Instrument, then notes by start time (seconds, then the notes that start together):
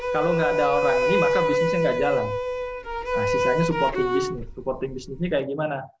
violin
0.00 B4
2.83 A#4
3.05 B4
3.70 A#4
3.94 F#4